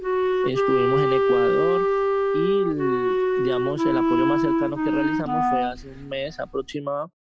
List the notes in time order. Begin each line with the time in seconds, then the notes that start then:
0.00 F#4
0.52 G4
2.75 F#4
3.75 E4
4.72 D#4
5.23 B3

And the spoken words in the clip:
Estuvimos en Ecuador, y, digamos, el apoyo más cercano que realizamos fue hace un mes aproximado